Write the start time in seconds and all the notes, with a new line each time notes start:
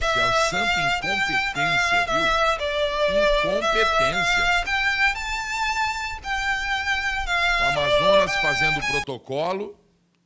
0.01 E5
0.51 F5
1.01 G5
1.55 F5
2.06 E5
2.59 D5
3.61 E5
4.12 F5
4.66 G5
5.15 A5
6.23 G5
7.26 F5
7.75 D5
8.26 G5
8.81 G#5